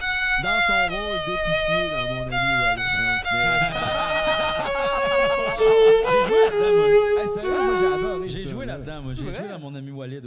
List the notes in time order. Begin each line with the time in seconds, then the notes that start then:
0.00 F#5
0.43 F5
0.89 D#5
2.31 F5
2.76 F#5
3.24 F5
3.71 D#5
4.64 C#5
5.58 A4
6.04 B4
6.28 A4
6.51 G#4
7.41 F#4